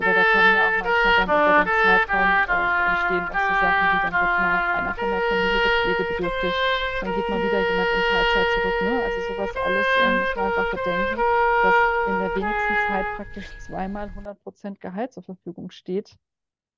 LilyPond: \new Staff \with { instrumentName = "oboe" } { \time 4/4 \tempo 4 = 145 a'2 ais'4 d'4 | a'4 g'4 f'2 | g'2 f'2 | ais'2. c''4~ |
c''4 ais'2.~ | ais'2. c''4~ | c''4 ais'4 c''4 ais'4~ | ais'2 gis'2 | }